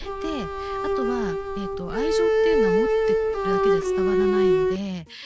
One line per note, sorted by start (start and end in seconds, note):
0.04 1.93 G4
1.93 3.33 A4
3.33 3.81 G4
3.81 4.76 F#4